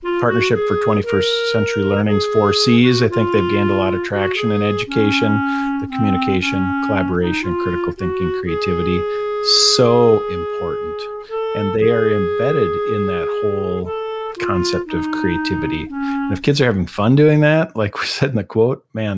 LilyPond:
\new Staff \with { instrumentName = "clarinet" } { \time 4/4 \tempo 4 = 117 f'8 fis'8 gis'4 ais'2 | gis'4. fis'8 f'2 | fis'8 gis'4 cis'2 c'8~ | c'8 cis'4. dis'8 f'4 fis'8~ |
fis'8 gis'2.~ gis'8~ | gis'2 a'4 gis'4~ | gis'2. a'4 | f'4 dis'2 cis'4 | }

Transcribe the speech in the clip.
Partnership for 21st Century Learning's four C's. I think they've gained a lot of traction in education, the communication, collaboration, critical thinking, creativity. So important. And they are embedded in that whole concept of creativity. And if kids are having fun doing that, like we said in the quote, man,